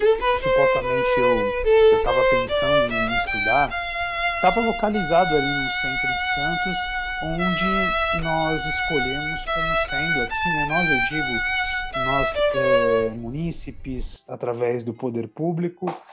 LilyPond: \new Staff \with { instrumentName = "violin" } { \time 4/4 \tempo 4 = 146 a'8 b'8 c''4 b'2 | a'4 c''4 d''4 e''8 f''8 | g''4 f''2. | fis''1~ |
fis''2 e''2 | fis''2. e''4 | fis''4 a''4 g''4 fis''4~ | fis''4 e''4 d''8 cis''4. | }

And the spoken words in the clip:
supostamente eu eu estava pensando em estudar, estava localizado ali no centro de Santos, onde nós escolhemos como sendo aqui, né, nós eu digo, nós é, munícipes, através do poder público